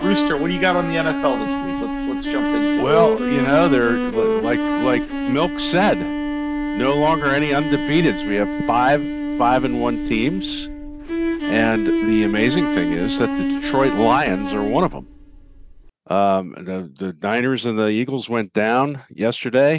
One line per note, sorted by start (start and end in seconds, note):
0.00 0.32 D4
0.34 2.23 C#4
2.24 2.85 D4
2.85 3.17 A3
3.17 3.48 B3
3.48 3.80 C#4
3.82 4.13 B3
4.13 4.42 A3
4.42 5.06 D4
5.09 5.38 C#4
5.38 11.06 D4
11.08 11.39 E4
11.39 11.71 D4
11.71 12.34 E4
12.35 12.98 D4
12.98 13.61 C#4
13.61 14.22 D4
14.22 14.85 C#4